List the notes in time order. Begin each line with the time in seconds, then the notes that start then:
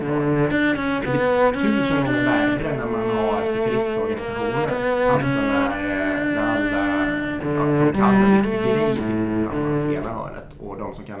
0.00 D3
0.51 D4
0.75 C#4
1.05 B3
1.54 C#4
2.05 D4
2.61 A3
4.17 A#3
4.68 B3
5.21 C#4
5.70 D4
7.43 D3
7.93 G3
8.44 A3
8.98 A2
9.50 D3